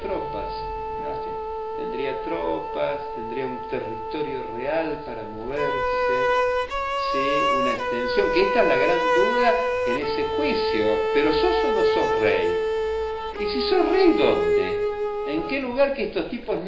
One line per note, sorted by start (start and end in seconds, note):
0.00 5.56 A4
5.56 6.67 B4
6.69 7.78 C#5
7.78 10.00 B4
10.01 13.34 A4
13.35 15.58 G#4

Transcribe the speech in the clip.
tropas. Gracias. Tendría tropas, tendría un territorio real para moverse, ¿sí? una extensión, que esta es la gran duda en ese juicio. Pero sos o no sos rey. Y si sos rey, ¿dónde? ¿En qué lugar que estos tipos